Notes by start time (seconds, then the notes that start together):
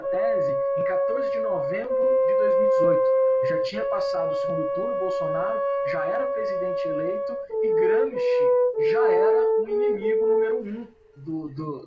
0.00 C#5
1.87 C5
3.74 C#5
7.49 A4
8.13 B4
8.73 A4
9.67 G#4
10.01 A4